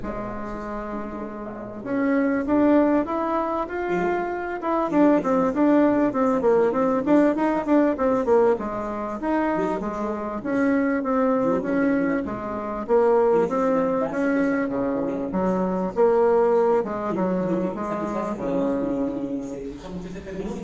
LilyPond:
\new Staff \with { instrumentName = "bassoon" } { \time 4/4 \tempo 4 = 98 gis2. cis'4 | d'4 e'4 f'4. e'8 | d'8 c'8 d'4 c'8 ais8 c'8 d'8 | dis'8 d'8 c'8 ais8 gis4 dis'4 |
gis4 cis'4 c'4 cis'4 | gis4 ais4 c'4 cis'4 | cis4 fis4 ais4. gis8 | fis4 gis4 cis2 | }